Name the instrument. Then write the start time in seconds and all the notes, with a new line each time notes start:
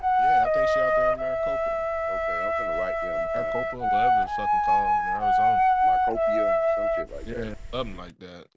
flute
0.00 F#5
0.44 D#5
1.17 E5
3.77 F#5
4.25 G#5
5.18 F#5
6.13 E5